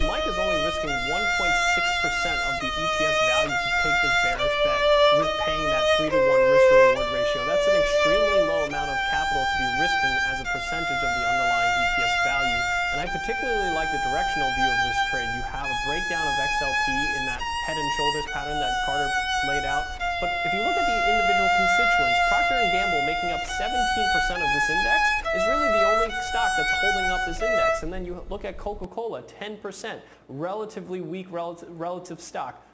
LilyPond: \new Staff \with { instrumentName = "violin" } { \time 4/4 \tempo 4 = 69 dis''4 f''2 dis''4 | f''4 d''4 dis''4 c''4 | d''2 g''2 | f''2. g''4~ |
g''2 gis''2 | ais''4 fis''2 f''4~ | f''2. fis''4 | gis''4 e''4 fis''4. e''8 | }